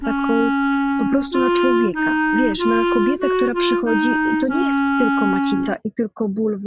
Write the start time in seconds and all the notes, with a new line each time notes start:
0.01 C#4
1.31 F4
1.91 D#4
2.56 F4
3.18 F#4
3.52 F4
3.82 D#4
4.46 C#4